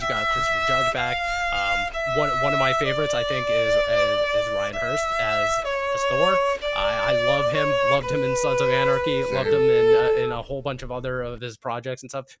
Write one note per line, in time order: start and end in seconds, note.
0.00 0.94 E5
0.96 1.90 F5
1.93 2.84 E5
2.84 4.72 D5
4.73 5.64 E5
5.64 6.58 C#5
6.61 7.53 D5
7.53 8.00 C#5
8.02 9.43 B4
9.43 10.36 A4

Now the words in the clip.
You got Christopher Judge back. Um, one one of my favorites, I think, is is, is Ryan Hurst as as Thor. I, I love him. Loved him in Sons of Anarchy. Same. Loved him in uh, in a whole bunch of other of his projects and stuff.